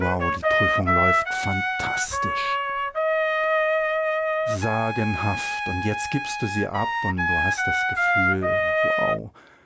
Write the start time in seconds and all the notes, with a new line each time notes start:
0.00 B4
0.19 C#5
0.43 D#5
0.85 E5
1.25 F#5
2.10 C#5
2.94 D#5
4.60 G#5
6.73 A#5
7.16 G#5
7.56 F#5
7.96 F5
8.41 D#5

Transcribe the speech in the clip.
wow, die Prüfung läuft fantastisch. Sagenhaft. Und jetzt gibst du sie ab und du hast das Gefühl, wow,